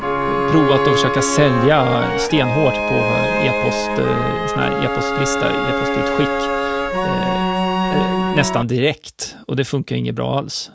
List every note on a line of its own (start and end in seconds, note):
0.00 1.15 C#3
0.00 1.73 F4
0.00 1.73 G#4
0.00 1.72 C#5
1.15 1.41 C#4
1.41 1.70 C4
1.72 2.29 A#3
1.72 2.31 C#4
1.72 2.31 A#4
1.72 1.99 F5
1.99 2.27 F#5
2.28 4.59 G#3
2.28 4.03 D#4
2.28 4.60 C5
2.28 4.01 G#5
4.03 6.91 G#4
4.03 4.59 D#5
4.59 6.89 C#4
4.59 8.63 C#5
4.59 6.90 F5
6.92 8.63 F#3
6.92 8.36 F#4
6.92 8.63 A#5
8.36 8.63 E4